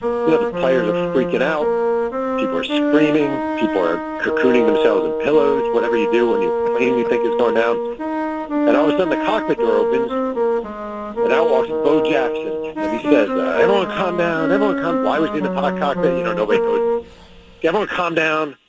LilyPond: \new Staff \with { instrumentName = "bassoon" } { \time 4/4 \tempo 4 = 113 ais4 f2 ais4 | c'4 d'4 dis'2 | dis2 ais2~ | ais2. dis'4 |
d'4 dis'4 ais4 c'8 ais8 | gis4 ais4 dis2 | dis'8 d'8 c'8 ais8 gis4 cis'4 | c'8 gis8 fis4 f4 ais4 | }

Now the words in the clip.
you know, the players are freaking out. People are screaming. People are cocooning themselves in pillows, whatever you do when your plane you think is going down. And all of a sudden the cockpit door opens and out walks Bo Jackson, and he says, uh, "Everyone, calm down. Everyone, calm. Why was he in the cockpit? You know, nobody knows. Everyone, calm down.